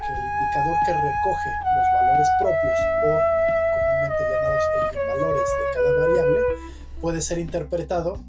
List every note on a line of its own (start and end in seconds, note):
0.00 1.62 G#5
1.62 2.44 F#5
2.44 4.08 E5
4.08 4.91 D#5
4.94 5.75 C#5
5.75 6.57 B4